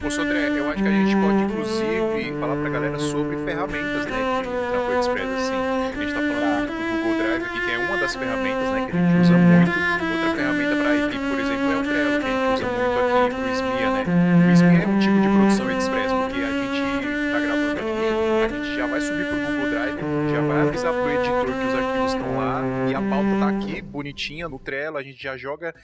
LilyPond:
\new Staff \with { instrumentName = "cello" } { \time 4/4 \tempo 4 = 81 d'4 g4 a4 d4~ | d4 d'8 c'8 b4 c'4 | d'4 e'4 f'4 c'4 | f4 f'8 e'8 d'4 cis'4 |
d'8 c'8 b4 c'4 f4 | g4 c'4 cis'4 d'4 | a4 d'2 d4 | b4 c'4 c4 g4 | }